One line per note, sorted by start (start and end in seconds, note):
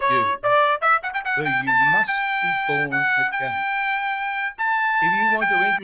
0.00 0.41 C#5
0.43 0.81 D5
0.81 1.01 E5
1.03 1.13 F#5
1.13 1.23 G5
1.24 1.44 F#5
1.44 1.65 G5
1.66 2.07 A5
2.07 2.89 G5
2.90 3.31 F#5
3.31 4.55 G5
4.57 5.40 A5
5.40 5.79 G5